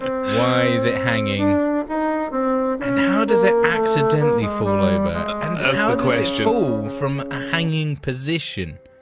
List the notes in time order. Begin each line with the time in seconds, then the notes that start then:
0.00 C4
1.37 D4
1.89 D#4
2.31 C4
2.79 C#4
3.27 A#3
3.71 A3
4.19 A#3
4.41 G#3
4.64 G3
5.13 G#3
5.57 C#3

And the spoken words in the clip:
Why is it hanging? And how does it accidentally fall over? And That's how does question. it fall from a hanging position?